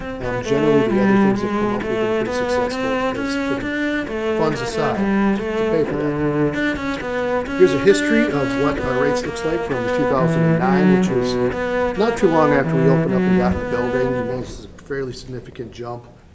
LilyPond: \new Staff \with { instrumentName = "cello" } { \time 4/4 \tempo 4 = 133 c'8 b8 a4 g4 gis4 | a4 b4 c'4 cis'4 | d'4 a4 ais8 a8 g4 | a4 d4. d'8 cis'8 b8~ |
b8 cis'4 d'4 cis'4 b8~ | b8 ais4 b4 e4 fis8~ | fis8 b,4 b4 ais8 b4 | e4 fis4 b2 | }